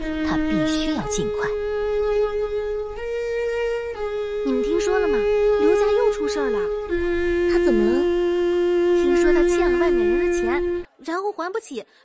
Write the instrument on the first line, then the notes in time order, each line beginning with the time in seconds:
viola
0.00 D#4
1.01 G#4
2.96 A#4
3.94 G#4
6.89 F4